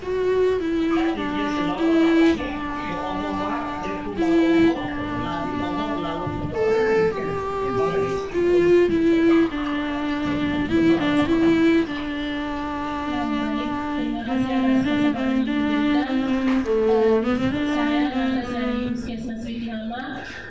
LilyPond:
\new Staff \with { instrumentName = "viola" } { \time 4/4 \tempo 4 = 101 fis'4 e'4 d'4 e'4 | d'2. e'4 | d'2. a'4 | g'2 f'4 e'4 |
d'2 e'8 d'8 e'4 | d'1 | c'4 d'8 c'8 d'4 c'4 | a4 b16 c'16 d'4 c'8 b4 | }